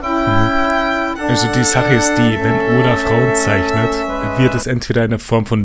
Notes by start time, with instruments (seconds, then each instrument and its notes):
0.00 bassoon C#4, oboe E4, saxophone E4, violin G5
1.15 saxophone D4, bassoon D4, oboe A4, violin F#5
2.31 bassoon A3, saxophone C#4, violin E5
4.06 bassoon G#3, oboe B4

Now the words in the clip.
Mhm. Also die Sache ist die, wenn Oda Frauen zeichnet, wird es entweder eine Form von